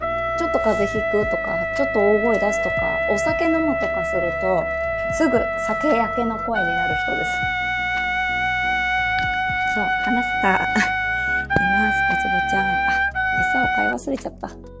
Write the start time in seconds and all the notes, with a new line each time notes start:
0.00 E5
6.53 F#5
11.48 G5
13.14 F#5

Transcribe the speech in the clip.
ちょっと風邪ひくとか、ちょっと大声出すとか、お酒飲むとかすると、すぐ酒焼けの声になる人です。そう、話した。います。おつぶちゃん。あ、餌を買い忘れちゃった。